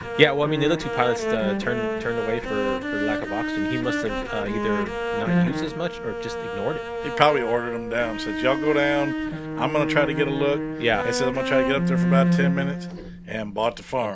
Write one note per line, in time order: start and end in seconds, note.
0.01 0.42 A#3
0.44 0.80 D#3
0.80 1.19 A#3
1.19 1.39 A3
1.41 1.61 G3
1.64 2.03 A3
2.03 2.43 A#3
2.44 2.82 C4
2.82 3.22 D4
3.25 3.84 D#4
3.84 4.04 D4
4.08 4.25 C4
4.25 4.46 A#3
4.47 4.86 G#3
4.86 5.26 A#3
5.26 5.46 F3
5.49 5.66 D#3
5.66 7.99 A#3
8.02 9.31 D#4
9.31 10.93 D#3
10.94 11.34 B3
11.35 11.75 C4
11.75 12.97 F3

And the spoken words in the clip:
Yeah. Well, I mean, the other two pilots uh, turned turned away for for lack of oxygen. He must have uh, either not used as much or just ignored it. He probably ordered them down. Says y'all go down. I'm gonna try to get a look. Yeah, He said I'm gonna try to get up there for about ten minutes, and bought the farm.